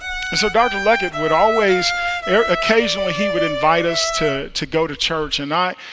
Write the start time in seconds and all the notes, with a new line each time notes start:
0.00 F#5
0.56 G5
1.13 E5
1.67 F5
2.22 E5
2.78 D5
3.87 E5